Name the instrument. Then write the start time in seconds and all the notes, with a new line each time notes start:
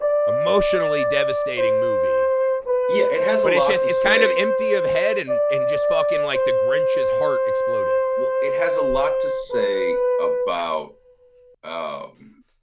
horn
0.00 D5
1.56 C5
2.65 B4
3.14 C5
5.27 D5
6.32 C5
9.49 B4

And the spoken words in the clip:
emotionally devastating movie. Yeah, it has But a it's lot just to it's kind of say. empty of head and and just fucking like the Grinch's heart exploding. Well, it has a lot to say about. Um,